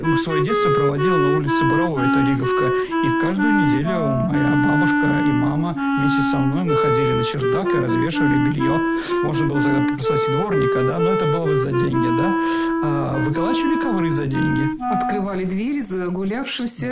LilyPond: \new Staff \with { instrumentName = "clarinet" } { \time 4/4 \tempo 4 = 126 e'8 fis'8 gis'4 fis'4 e'4 | cis'4 fis'4 e'4 d'4 | a4 d'2. | cis'2 a'4. g'8 |
f'8 e'8 d'4 e'4 f'8 e'8 | d'4 a'4 g'4 a'4 | g'8 f'8 e'2~ e'8 dis'8 | e'2 dis'4 b4 | }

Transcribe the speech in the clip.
свое детство проводил на улице Боровой, это Лиговка. И каждую неделю моя бабушка и мама вместе со мной мы ходили на чердак и развешивали белье. Можно было тогда попросить дворника, да, но это было бы за деньги, да. А выколачивали ковры за деньги. Открывали двери загулявшимся.